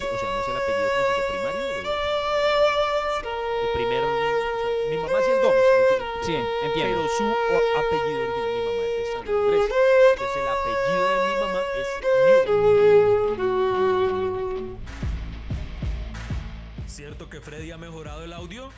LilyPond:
\new Staff \with { instrumentName = "violin" } { \time 4/4 \tempo 4 = 130 cis''1 | d''2. ais'4~ | ais'2. c''4~ | c''4 ais'2.~ |
ais'1 | gis'4 c''4 cis''2~ | cis''2 c''4 gis'4~ | gis'4 fis'2. | }